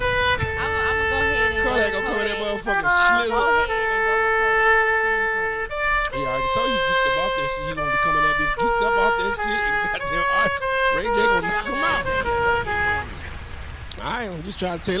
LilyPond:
\new Staff \with { instrumentName = "oboe" } { \time 4/4 \tempo 4 = 147 b'4 a'2.~ | a'2~ a'8 g'8 f'4 | ais'4 a'2.~ | a'2 d''4 c''4~ |
c''2. d''4~ | d''4 ais'2 gis'4~ | gis'8 cis''4. c''4 ais'4 | gis'8 cis''4 c''8 ais'4 gis'4 | }